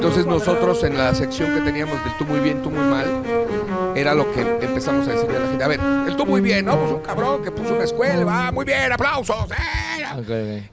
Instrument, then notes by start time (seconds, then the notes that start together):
double bass
0.00 G#3
0.45 A#3
0.93 C4
1.38 D4
1.84 D#4
2.27 C4
2.75 C#4
3.00 C4
3.24 A#3
3.49 G#3
3.68 F#3
4.15 G#3
4.40 A#3
4.60 C4
4.84 C#4
5.06 A#3
5.31 C4
5.77 C#4
6.23 G3
6.71 D#3
7.15 G#3
7.61 A#3
8.05 F3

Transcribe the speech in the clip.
Entonces nosotros en la sección que teníamos del tú muy bien, tú muy mal, era lo que empezamos a decirle a la gente. A ver, el tú muy bien, ¿no? Pues un cabrón que puso una escuela, va, muy bien, aplausos. ¡eh!